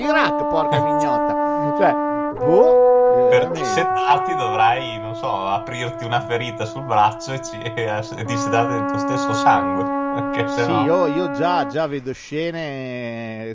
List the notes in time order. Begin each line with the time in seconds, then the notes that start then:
0.00 D4
2.37 B3
3.55 F#4
4.72 E4
8.24 C#4